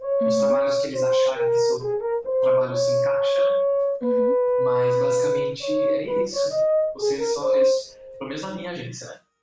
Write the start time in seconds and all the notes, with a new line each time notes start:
0.00 C#5
0.92 C5
1.35 A#4
1.81 G#4
2.00 A#4
2.25 C5
2.68 C#5
4.01 B4
5.60 C#5
6.06 B4
6.32 C#5
6.50 D#5
6.98 G#4
7.18 A#4
7.40 C5